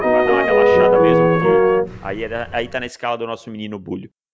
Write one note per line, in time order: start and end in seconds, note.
0.00 0.25 B3
0.00 0.25 D#4
0.00 0.47 F#4
0.00 0.92 D#5
0.25 0.47 A#3
0.25 0.47 C#4
0.47 0.70 G#3
0.47 1.39 B3
0.47 1.41 G#4
0.74 0.97 F#3
0.93 1.42 E3
0.93 1.85 C#5
1.40 1.88 F#3
1.40 1.86 A#3
1.40 1.87 F#4